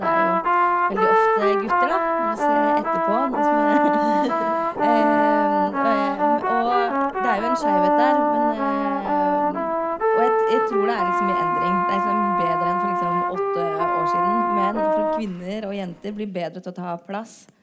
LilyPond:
\new Staff \with { instrumentName = "trombone" } { \time 4/4 \tempo 4 = 126 e'4 f'4 a'4 g'8 f'8 | e'4 d'4 e'4 d'4~ | d'4 e'4 d'2 | cis'4 d'8 fis'8 g'8 cis'8 fis'8 e'8 |
d'2 cis'4 d'4 | e'4 a'4. g'8 f'4~ | f'1 | g'4 f'2 dis'4 | }